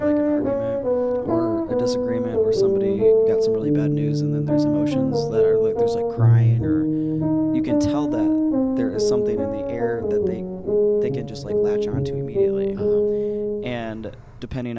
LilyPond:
\new Staff \with { instrumentName = "tuba" } { \time 4/4 \tempo 4 = 141 d'4 cis'4 b4 e'4 | b4. a8 g4 a4~ | a8 d2 d'4 c'8 | ais8 a4 ais4 ais,4 dis8~ |
dis4 dis'4 d'4 dis'4 | c'4 gis4 cis'4 ais8 gis8 | fis4 gis4 cis4 gis4 | cis4 g4 gis2 | }